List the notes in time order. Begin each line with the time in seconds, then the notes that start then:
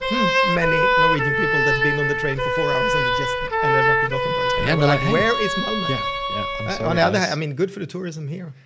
0.00 C5
0.60 B4
1.18 A4
2.37 B4
3.50 A4
4.10 B4
4.71 C#5